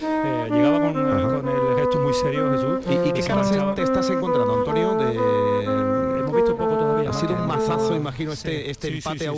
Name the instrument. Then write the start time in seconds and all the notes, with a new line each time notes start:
bassoon
0.00 D#4
0.49 D4
0.93 C4
1.42 B3
2.33 C4
2.85 F3
3.29 G3
3.77 C4
4.24 B3
4.66 A3
5.15 B3
5.64 C4
6.30 A#3
6.57 A3
7.06 G#3
7.50 A3